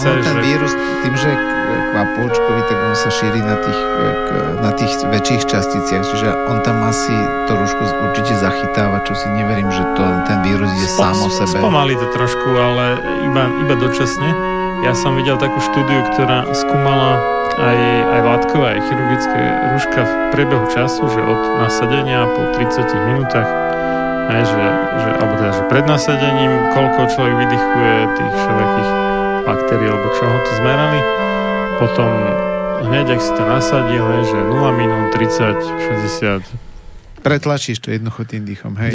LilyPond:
<<
  \new Staff \with { instrumentName = "flute" } { \time 4/4 \tempo 4 = 53 cis''4 gis''4 fis''2 | f''1~ | f''8 fis''8. gis''16 ais''4 gis''4.~ | gis''8 ais''4 gis''8 fis''8 f''4 fis''8~ |
fis''8 gis''8 fis''8 e''8 fis''2~ | fis''8 e''2. f''8 | g''2 e''2 | d''4 e''4 c''4 b'4 | }
  \new Staff \with { instrumentName = "oboe" } { \time 4/4 gis'2 cis''4 dis''4 | cis''1~ | cis''2~ cis''8 dis''4 cis''8~ | cis''4. c''4 cis''4.~ |
cis''8 gis'2 cis''4 b'8 | a'8 g'2~ g'8 a'4 | g'4 b'4 c''2~ | c''4 b'4. a'4 gis'8 | }
  \new Staff \with { instrumentName = "clarinet" } { \time 4/4 f'4 dis'4 ais'4 gis'4~ | gis'1~ | gis'8 cis'4 fis'2 f'8~ | f'8 fis'8 f'8 dis'4 gis'4 cis'8~ |
cis'8 dis'4 e'2 dis'8~ | dis'8 b8 c'8 d'8 e'8 d'8 c'4 | d'4 g'2 a'4~ | a'4 e'2. | }
  \new Staff \with { instrumentName = "bassoon" } { \time 4/4 cis'4 c'4 ais4 c'4 | cis'1~ | cis'8 a8 gis8 fis4 b4 cis'8~ | cis'8 fis4 gis4 cis'8 b8 ais8~ |
ais8 c'4 cis'8 b8 a4 b8~ | b8 e4 b8 c'8 b8 a4 | b4 g4 c'8 b8 a8 g8 | fis4 gis4 a4 e4 | }
>>